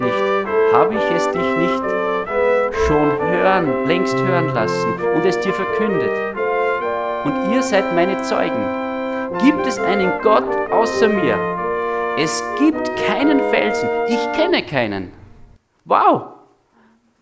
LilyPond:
<<
  \new Staff \with { instrumentName = "trumpet" } { \time 4/4 \tempo 4 = 132 d''4 c''4 d''4 e''4 | d''4 e''4 c''4 d''4 | e''2 c''4 d''4~ | d''4 dis''4 f''4 g''4~ |
g''1~ | g''8 a''8 g''8 f''4 c''8 d''8 dis''8~ | dis''4. d''2~ d''8 | dis''4 f''2. | }
  \new Staff \with { instrumentName = "horn" } { \time 4/4 b'4 a'4 g'2 | a'4 b'4 a'4. g'8~ | g'2 a'4 f'4 | ais'2 c''4 d''4 |
c''1~ | c''2~ c''8 g'4 f'8 | g'8 a'4 ais'2 gis'8 | fis'4 b'4 ais'4. gis'8 | }
  \new Staff \with { instrumentName = "trombone" } { \time 4/4 g'4 e'4 d'4 c'4~ | c'4 b4 e'4 d'4 | c'2. ais4 | f'4 g'4 f'2~ |
f'4 e'2.~ | e'8 f'4 c'8 d'8 dis'8 d'8 c'8~ | c'8 f'2.~ f'8 | dis'2. d'4 | }
  \new Staff \with { instrumentName = "tuba" } { \time 4/4 g4 a4 b4 c'4 | fis4 gis4 a4 b4 | c'4 c4 f4 ais4~ | ais8 a8 g4 a4 ais4 |
c'1~ | c'8 f8 g8 a8 ais8 c'8 ais8 a8 | g8 f4 ais2~ ais8 | b8 ais8 gis4 ais2 | }
>>